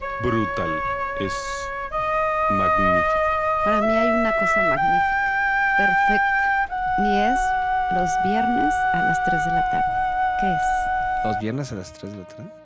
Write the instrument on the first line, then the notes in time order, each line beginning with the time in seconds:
flute
0.00 C#5
1.90 D#5
3.81 E5
4.76 G5
6.68 F#5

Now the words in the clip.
brutal. Es magnífico. Para mí hay una cosa magnífica, perfecta, y es los viernes a las 3 de la tarde. ¿Qué es? Los viernes a las 3 de la tarde.